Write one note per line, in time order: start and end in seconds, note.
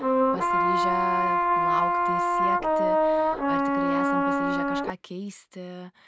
0.00 0.38 C4
0.39 2.62 F4
2.62 3.37 D#4
3.38 4.88 C#4